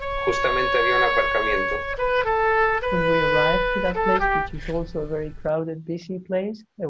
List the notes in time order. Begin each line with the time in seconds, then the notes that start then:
0.00 C#5
1.97 B4
2.25 A4
2.82 B4
3.94 A4
4.19 G4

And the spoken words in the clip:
justamente había un aparcamiento. When we arrived to that place, which is also a very crowded, busy place, there